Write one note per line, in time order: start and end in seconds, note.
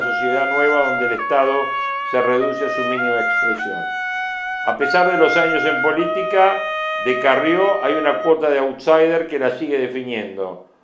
0.00 1.18 F5
1.18 2.38 C#5
2.39 2.97 D#5
2.97 3.57 F5
3.58 4.78 F#5
4.79 5.98 F5
5.98 8.38 D#5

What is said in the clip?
sociedad nueva donde el Estado se reduce a su mínima expresión. A pesar de los años en política, de Carrió hay una cuota de outsider que la sigue definiendo.